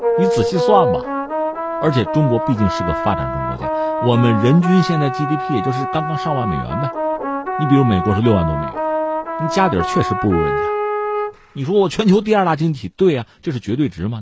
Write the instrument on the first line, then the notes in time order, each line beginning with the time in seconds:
trombone
0.00 A#3
0.51 B3
1.03 C#4
1.29 D#4
1.54 E4
2.04 D#4
2.56 E4
3.61 D#4
4.11 C#4
4.61 F#4
6.69 E4
6.94 D#4
7.21 C#4
7.45 F#4
8.22 E4
8.74 D#4
9.25 E4
9.78 F#4
10.30 G#4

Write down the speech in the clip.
你仔细算吧。而且中国毕竟是个发展中国家，我们人均现在 GDP 也就是刚刚上万美元呗。你比如美国是六万多美元，你家底儿确实不如人家。你说我全球第二大经济体，对呀，这是绝对值嘛？